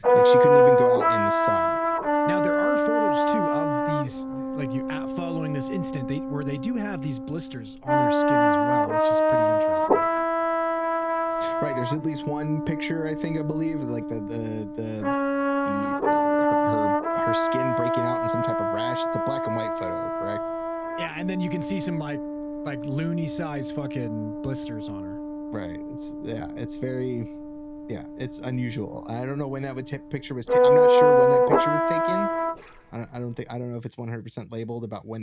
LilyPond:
\new Staff \with { instrumentName = "trombone" } { \time 4/4 \tempo 4 = 59 b4 e'4 d'2 | c'2.~ c'8. d'16~ | d'8. dis'4 e'2 d'16~ | d'2~ d'8. cis'4 d'16~ |
d'8. e'2.~ e'16~ | e'8. d'2.~ d'16~ | d'1~ | d'2 b4 e'4 | }